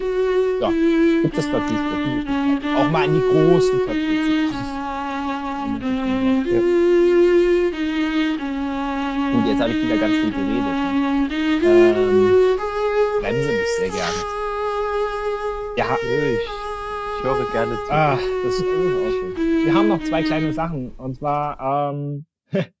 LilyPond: \new Staff \with { instrumentName = "viola" } { \time 4/4 \tempo 4 = 93 fis'4 e'4 d'4. cis'8 | d'8 fis'4. dis'4 cis'4~ | cis'4 c'4 f'2 | dis'4 cis'2 dis'4 |
cis'4. dis'8 f'8 fis'4 gis'8~ | gis'8 ais'4 gis'2~ gis'8~ | gis'8 ais'4 gis'2~ gis'8 | fis'2 e'4 dis'4 | }